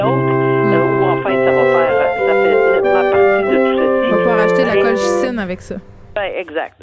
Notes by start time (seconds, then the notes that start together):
0.00 C3 E4 G4 C5
1.24 C4 G4 C5 E5
1.57 B3
1.88 A3 A4 F5
2.17 G3 G4 B4
2.48 A3 C5
2.82 B3 D5 G5
3.13 G3 F5
3.42 C4 C5 E5
3.76 D5
4.07 F3 A4
4.70 G3 G4 B4
5.01 F4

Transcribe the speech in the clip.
autres, mm. ou enfin ça va faire, ça fait nettement partie de tout ceci. On va pouvoir acheter de la colchicine avec ça. Ben, exact.